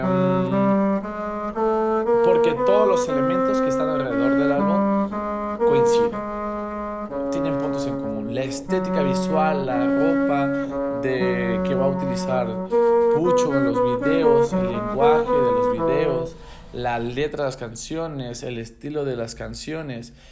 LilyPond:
\new Staff \with { instrumentName = "bassoon" } { \time 4/4 \tempo 4 = 118 fis4 g4 gis4 a4 | ais4 b4 c'2 | cis'4 g4 gis4 ais4 | gis2 cis2~ |
cis4 fis2 cis'4~ | cis'4 cis4 fis2~ | fis4 ais4 b8 cis'8 b8 cis'8 | ais8 fis8 gis8 ais8 b4 e4 | }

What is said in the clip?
porque todos los elementos que están alrededor del álbum coinciden. Tienen puntos en común. La estética visual, la ropa de, que va a utilizar Pucho en los videos, el lenguaje de los videos, la letra de las canciones, el estilo de las canciones.